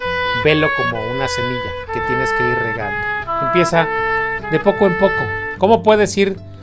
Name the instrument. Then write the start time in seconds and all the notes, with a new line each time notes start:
oboe
0.00 B4
0.47 C#5
0.93 B4
1.87 A4
2.79 G#4
3.26 E4
3.72 A4
4.42 G#4
4.64 A4